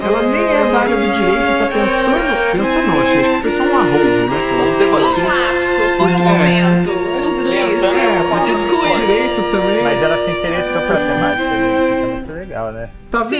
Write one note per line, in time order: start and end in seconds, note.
0.00 0.86 G#3
0.00 1.71 G#4
0.00 0.86 C5
0.00 0.85 D#5
0.85 1.71 C#4
0.85 2.56 C#5
0.85 1.70 F5
1.70 2.14 C4
1.70 2.57 A#4
1.70 2.56 G5
2.18 2.56 A#3
2.56 3.41 C4
2.56 3.43 E4
2.56 3.42 C5
2.56 3.22 G#5
3.22 3.43 A5
3.42 4.28 D4
3.42 4.27 F4
3.42 4.28 A#4
3.42 5.14 A#5
4.27 5.14 E4
4.27 5.13 G4
4.27 6.85 C5
5.13 10.92 F4
5.13 5.99 F4
5.13 6.86 A5
5.99 6.84 F3
6.86 10.50 A#3
6.86 8.79 C#5
6.86 10.51 A#5
8.79 11.36 D5
10.52 11.38 B3
10.52 12.23 G5
10.95 11.36 D4
11.36 12.24 C4
11.36 12.22 E4
11.36 12.22 C5